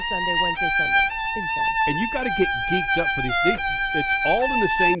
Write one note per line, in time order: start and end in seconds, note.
0.00 0.55 A#5
0.56 1.10 G5
1.10 2.20 A5
2.21 3.29 G5
3.29 3.56 F5
3.57 4.40 G5
4.41 4.95 A5